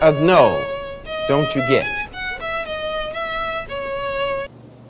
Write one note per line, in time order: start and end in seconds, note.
0.00 1.04 C#5
1.05 1.57 D#5
1.57 1.80 E5
1.80 2.06 G#5
2.13 2.39 F#5
2.40 2.65 E5
2.65 3.13 D#5
3.13 3.66 E5
3.68 4.47 C#5